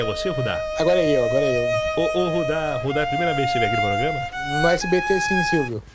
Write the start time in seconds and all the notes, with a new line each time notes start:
0.00 D#5
2.89 F5
4.31 F#5
4.80 G#5